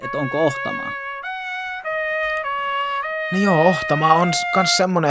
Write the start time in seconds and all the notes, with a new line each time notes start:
0.01 C#5
1.22 F#5
1.83 D#5
2.43 C#5
3.02 D#5
4.22 F5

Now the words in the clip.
että onko Ohtamaa. No joo, Ohtamaa on myös semmoinen,